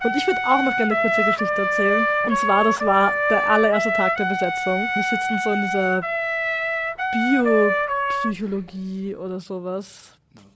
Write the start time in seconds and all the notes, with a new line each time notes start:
0.00 F#5
0.90 E5
1.37 D5
2.29 C#5
2.79 D5
3.71 E5
4.15 F#5
6.01 E5
6.97 F#5
7.44 D5
7.88 C#5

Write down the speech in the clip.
Und ich würde auch noch gerne eine kurze Geschichte erzählen. Und zwar, das war der allererste Tag der Besetzung. Wir sitzen so in dieser Biopsychologie oder sowas.